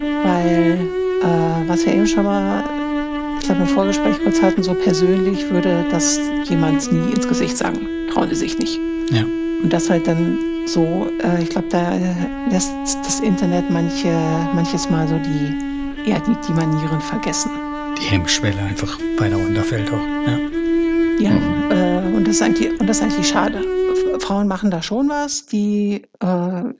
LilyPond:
\new Staff \with { instrumentName = "viola" } { \time 4/4 \tempo 4 = 79 d'8 e'8 fis'4 e'4 d'4~ | d'8 cis'8 d'8 e'8 fis'4 d'4~ | d'8 cis'8 b4 e'2~ | e'1 |
cis'1~ | cis'4 d'2.~ | d'4 e'4 d'4 e'4 | d'4 e'4 d'4 fis'4 | }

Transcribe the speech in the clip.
weil äh, was wir eben schon mal, ich glaube im Vorgespräch kurz hatten, so persönlich würde das jemand nie ins Gesicht sagen. Trauen sie sich nicht. Ja. Und das halt dann so, äh, ich glaube, da lässt das Internet manche, manches Mal so die, ja, die, die Manieren vergessen. Die Hemmschwelle einfach weiter runterfällt auch, ja. Ja, mhm. äh, und das ist eigentlich, und das ist eigentlich schade. Frauen machen da schon was, die äh,